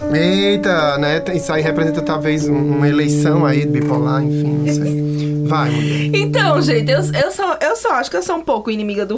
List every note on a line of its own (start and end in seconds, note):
0.00 0.79 D4
0.79 1.59 C#4
1.61 2.38 D4
2.38 7.18 D3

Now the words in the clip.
Eita, né? Isso aí representa talvez um- uma eleição aí bipolar, enfim, não sei. Vai, mulher. Então, gente, eu, eu, só, eu só acho que eu sou um pouco inimiga do